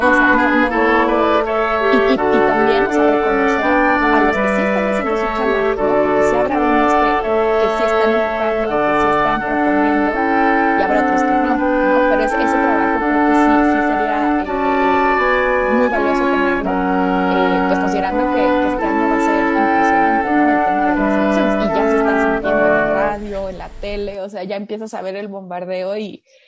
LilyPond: <<
  \new Staff \with { instrumentName = "flute" } { \time 4/4 \tempo 4 = 83 b'4 cis''8 d''8 e''4 fis''4~ | fis''4 g''8 fis''8 e''2 | d''4 fis''4 e''2 | fis''2 g''4 fis''4 |
g''2 fis''2 | a''4 gis''2 fis''4~ | fis''2 a''4 g''4 | fis''4 e''2 d''4 | }
  \new Staff \with { instrumentName = "oboe" } { \time 4/4 fis'8 gis'8 a'8 b'8 cis''4 a'4 | d''2. cis''4 | a'4 d''4 cis''2 | d''4 a'2. |
b'4 a'2. | d''2 cis''4 ais'4~ | ais'4 b'4 a'2~ | a'4 b'4 a'8 g'8 fis'4 | }
  \new Staff \with { instrumentName = "clarinet" } { \time 4/4 d'4 e'4 a'8 g'8 fis'8 g'8 | a'4 d'4 b'4 a'8 g'8 | fis'4 a'2.~ | a'4 d'4 e'4 d'4~ |
d'4 e'4 d'2 | fis'2 f'4 cis'4~ | cis'4 d'4 e'2 | d'2 cis'4 a4 | }
  \new Staff \with { instrumentName = "bassoon" } { \time 4/4 b4 a2 d4 | d'8 cis'8 b8 a8 g4 a4 | d4 d'4 a2 | d4 d'4 cis'4 c'4 |
b4 cis'4 d'2 | cis'4 b4 cis'4 fis4~ | fis4 b4 cis'2 | d'4 g4 a4 d4 | }
>>